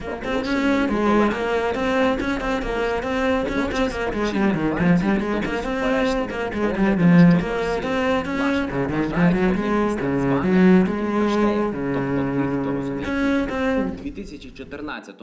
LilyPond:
\new Staff \with { instrumentName = "cello" } { \time 4/4 \tempo 4 = 138 ais8 c'8 cis'4 gis4 ais4 | c'4 cis'8 c'8 ais4 c'4 | cis'8 c'8 ais8 gis8 g8 dis8 f8 g8 | gis8 ais8 c'4. ais8 gis8 g8 |
f4 ais4 c'4 cis'4 | cis8 dis8 f8 fis8 gis4 cis4 | fis4 gis2 cis4~ | cis2 cis'4 c'4 | }